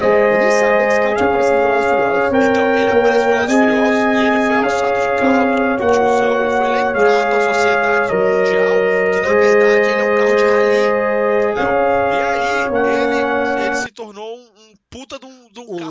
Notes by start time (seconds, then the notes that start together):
0.00 G#3 G#4 C5 D#5
1.15 C#4 C#5 F5
2.30 C4 A#4 G5
2.90 A#3
3.46 C4 G#4 D#5 G#5
4.62 C#4 C#5 F5
5.20 C4
5.78 A#3 F#4 F#5
6.94 G#3 G#4 F5
8.08 F#3 A#4 D#5
9.22 G#3 G#4 C5
11.56 C#4 C#5 F5
12.69 A#3 C#4 F#5